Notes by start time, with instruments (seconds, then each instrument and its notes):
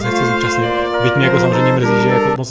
0.00 double bass A3, saxophone F4, trumpet C5, violin F5
0.61 double bass A#3, violin D5
0.92 trumpet A#4
1.21 double bass F3, violin C5
1.49 saxophone D#4, trumpet A4
1.78 double bass G3, saxophone D4, violin A#4, trumpet A#4
2.09 trumpet A4